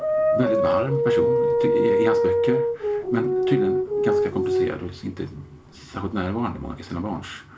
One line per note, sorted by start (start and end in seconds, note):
0.00 0.42 D#5
0.42 0.85 C#5
0.87 2.80 A#4
2.80 3.01 G#4
3.03 3.87 F#4
3.87 4.30 G#4
4.31 4.74 F#4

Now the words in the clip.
väldigt varm person i, hans böcker. Men tydligen ganska komplicerad och inte särskilt närvarande i sina barns